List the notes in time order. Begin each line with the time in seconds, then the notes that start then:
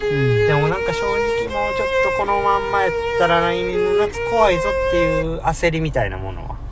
0.00 G#4
0.72 A#4
1.49 C5
2.26 A#4
3.72 G#4
4.13 A#4
4.49 C5